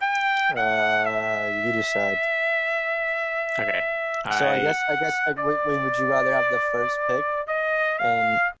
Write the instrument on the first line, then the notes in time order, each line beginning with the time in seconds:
trumpet
0.00 G5
0.56 F#5
1.05 E5
4.29 F#5
5.36 D5
7.47 D#5
7.98 F5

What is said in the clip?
Uh, you decide. Okay, So I, guess I guess I, wait, wait, would you rather have the first pick and